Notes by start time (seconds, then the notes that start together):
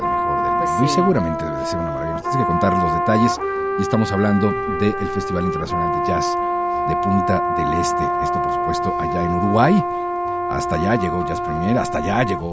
0.00 F4
1.12 E4
2.23 F4
3.39 G4
5.66 F4